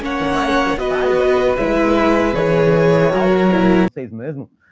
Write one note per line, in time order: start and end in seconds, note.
0.00 0.77 A#3
0.00 0.78 C#4
0.00 0.78 C#5
0.00 0.78 F#5
0.77 1.55 B3
0.77 1.56 F#4
0.77 3.12 B4
0.77 1.56 D#5
1.56 2.34 G#3
1.56 2.34 E4
1.56 2.34 E5
2.34 3.12 E3
2.34 3.11 G#4
2.34 3.88 C#5
3.11 3.88 F#3
3.11 3.50 F#4
3.11 3.88 A#4
3.51 3.88 E4